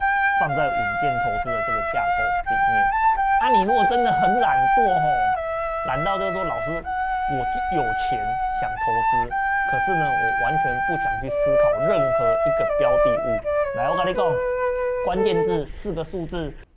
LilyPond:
\new Staff \with { instrumentName = "flute" } { \time 4/4 \tempo 4 = 123 g''4 f''2 e''4 | f''4 g''4 a''8 g''8 a''8 g''8 | fis''4 g''4 fis''4 e''4~ | e''2 fis''2~ |
fis''2 a''4 g''4~ | g''2. d''4 | e''2 d''4 e''8 d''8 | cis''4 b'2 a'4 | }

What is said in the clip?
放在稳健投资的这个架构里面。啊，你如果真的很懒惰吼，懒到就是说，老师我就有钱想投资，可是呢，我完全不想去思考任何一个标的物。来，我跟你讲。关键字四个数字，